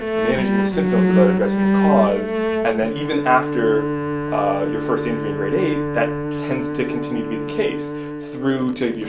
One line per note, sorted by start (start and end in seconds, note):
0.00 0.35 A3
0.37 0.72 G3
0.72 1.40 F#3
1.40 2.09 G3
2.09 2.79 A3
2.81 9.08 D3